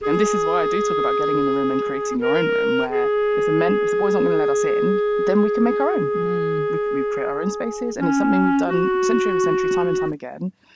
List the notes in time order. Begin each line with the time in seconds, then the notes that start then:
0.01 G#4
2.19 A#4
2.88 G#4
7.96 C#4
8.66 F#4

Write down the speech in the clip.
And this is why I do talk about getting in the room and creating your own room, where if the men, if the boys aren't going to let us in, then we can make our own. Mm. We, we create our own spaces, and it's something we've done century over century, time and time again,